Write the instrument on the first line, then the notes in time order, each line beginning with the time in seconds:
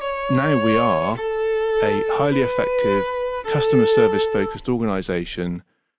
violin
0.00 C#5
1.16 A4
2.30 B4
3.43 A4